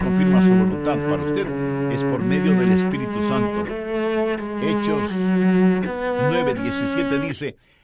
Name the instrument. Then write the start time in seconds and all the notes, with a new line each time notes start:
cello
0.00 F#3
0.71 D3
1.47 C#3
2.19 F#3
2.91 G#3
3.69 A3
4.38 G#3
5.09 F#3
5.85 B3
6.56 C#4